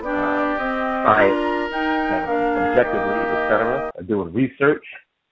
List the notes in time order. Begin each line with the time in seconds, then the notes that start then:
0.00 B3 D4 G4 D5
0.57 C4 D#5
1.12 D4 F4 A#4 A#5
1.69 D#4 G5
2.26 A#3 D4 F5
2.53 G#4
2.80 D#3 A#3 G4 D#5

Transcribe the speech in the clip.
uh, science uh, objectively, et cetera. I deal with research,